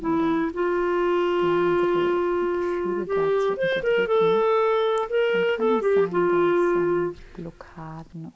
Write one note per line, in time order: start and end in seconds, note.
0.00 0.51 E4
0.53 3.06 F4
3.06 3.57 G4
3.57 3.82 C5
3.83 4.07 A#4
4.07 5.08 A4
5.09 5.58 A#4
5.58 5.81 A4
5.81 6.07 G4
6.11 7.13 F4